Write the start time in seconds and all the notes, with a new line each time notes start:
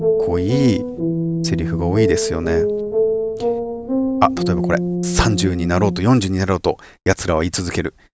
0.00 A3
0.48 B3
0.97 E3
1.93 A3
2.43 G#3
2.91 A3
3.40 A#3
3.88 C4
4.36 F3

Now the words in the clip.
こいいセリフが多いですよね。あ、例えばこれ。30になろうと40になろうと奴らは言い続ける。